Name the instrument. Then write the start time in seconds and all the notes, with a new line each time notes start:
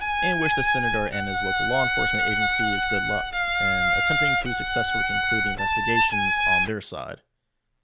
violin
0.00 G#5
1.11 F#5
3.32 F5
4.45 F#5
5.58 A5
6.11 G#5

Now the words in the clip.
and wished the senator and his local law enforcement agencies good luck in attempting to successfully conclude the investigations on their side.